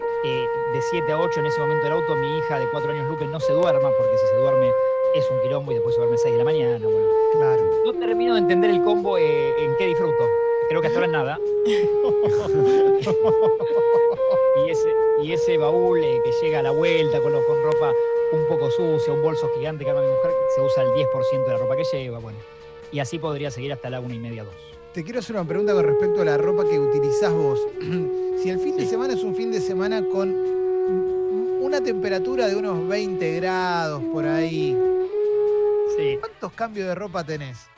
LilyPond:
\new Staff \with { instrumentName = "horn" } { \time 4/4 \tempo 4 = 53 ais'2. c''4~ | c''4 ais'4 a'4 f'4 | ais'2 gis'4 g'8 a'8 | ais'8 c''8 a'8 ais'2~ ais'8~ |
ais'4. c''2 ais'8~ | ais'2~ ais'8 gis'4.~ | gis'8 fis'2.~ fis'8~ | fis'2 e'8 fis'8 gis'4 | }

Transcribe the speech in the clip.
eh, de 7 a 8 en ese momento del auto mi hija de 4 años Lupe no se duerma, porque si se duerme es un quilombo y después se duerme 6 de la mañana, bueno. Claro. No termino de entender el combo eh, en qué disfruto. Creo que hasta ahora nada. y, ese, y ese baúl eh, que llega a la vuelta con, lo- con ropa un poco sucia, un bolso gigante que arma mi mujer, se usa el 10% de la ropa que lleva, bueno. Y así podría seguir hasta la una y media, dos. Te quiero hacer una pregunta con respecto a la ropa que utilizás vos. si el fin de semana es un fin de semana con una temperatura de unos 20 grados por ahí, Sí, ¿cuántos cambios de ropa tenés?